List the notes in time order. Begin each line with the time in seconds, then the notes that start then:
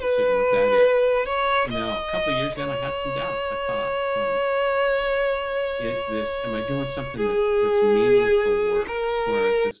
0.00 B4
1.25 C#5
1.70 D#5
2.56 C#5
7.16 G#4
8.87 A#4